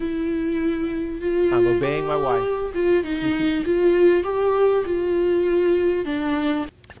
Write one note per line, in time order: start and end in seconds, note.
0.00 1.21 E4
1.21 1.81 F4
1.81 2.72 G4
2.74 3.03 F4
3.03 3.64 D#4
3.65 4.23 F4
4.23 4.84 G4
4.85 6.05 F4
6.05 6.65 D4